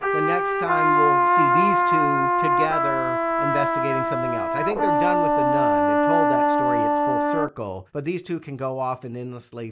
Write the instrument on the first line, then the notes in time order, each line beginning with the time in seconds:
trombone
0.02 G4
0.67 F4
2.70 E4
4.78 D4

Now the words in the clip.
The next time we'll see these two together investigating something else. I think they're done with The Nun. They've told that story, it's full circle, but these two can go off and endlessly